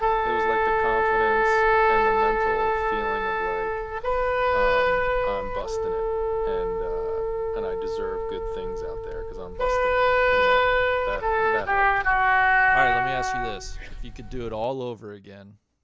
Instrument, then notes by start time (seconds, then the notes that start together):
oboe
0.00 A4
4.03 B4
5.63 A4
9.59 B4
11.21 A4
11.66 G4
12.04 F#4